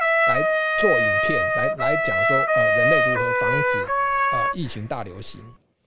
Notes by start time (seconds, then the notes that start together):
0.00 E5
0.34 D#5
1.78 E5
2.47 D#5
3.15 B4
3.87 C#5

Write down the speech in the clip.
来做影片，来来讲说，呃，人类如何防止呃疫情大流行。